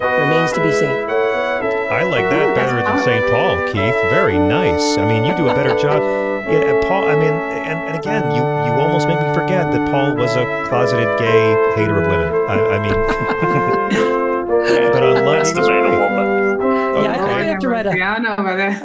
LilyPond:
<<
  \new Staff \with { instrumentName = "trumpet" } { \time 4/4 \tempo 4 = 112 dis''4 e''4 fis''4 e''4~ | e''4 d''2 e''4 | fis''2. e''4~ | e''2. fis''4~ |
fis''2. e''4 | d''4 c''4 b'4 c''4~ | c''2. d''4 | e''4 f''2 e''4 | }
  \new Staff \with { instrumentName = "horn" } { \time 4/4 b'2 cis''4 a'8 b'8 | ais'4 b'2 a'4~ | a'2 b'2 | a'1~ |
a'1 | b'4 a'4 gis'4 a'4~ | a'2 f'2 | g'4 f'4 g'2 | }
  \new Staff \with { instrumentName = "trombone" } { \time 4/4 fis'4 e'2. | fis'2 g'4 e'4 | d'1 | cis'2. d'4~ |
d'2. e'4~ | e'1~ | e'4 f'4 c'4 ais4~ | ais4 c'4 g4 c'4 | }
  \new Staff \with { instrumentName = "tuba" } { \time 4/4 b4 gis4 a8 b8 cis'4 | fis4 b2 cis'4 | d'4. cis'8 b8 a8 g4 | a2. d4~ |
d2 d'4 cis'4 | gis4 a4 e4 a4~ | a4 f8 g8 a4 ais4 | g4 a4 b4 c'4 | }
>>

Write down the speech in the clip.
remains to be seen. I like that Ooh, better than. St. Paul, Keith. Very nice. I mean, you do a better job. Yeah, uh, Paul. I mean, and, and again, you you almost make me forget that Paul was a closeted gay hater of women. I, I mean, but on love, That's he was debatable, right. but Yeah, I, I have to write a, Yeah, I know about that.